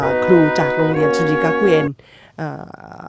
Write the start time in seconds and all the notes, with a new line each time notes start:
0.00 B3 D#4 F#4 B4
0.94 A#3 C#4 C#5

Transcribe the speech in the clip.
ครูจากโรงเรียนซูจิกากุเอน